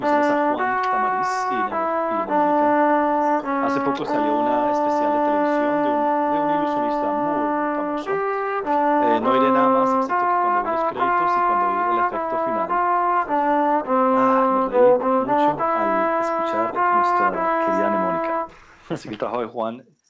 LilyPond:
\new Staff \with { instrumentName = "trombone" } { \time 4/4 \tempo 4 = 104 d'4 fis'2 e'4 | d'2 cis'4 d'4~ | d'1~ | d'2 g'4 d'4 |
c'4. f'4 e'8 f'4~ | f'4 e'4 f'4 d'4 | c'4. b8 c'8 d'8 e'4~ | e'4 f'4 e'2 | }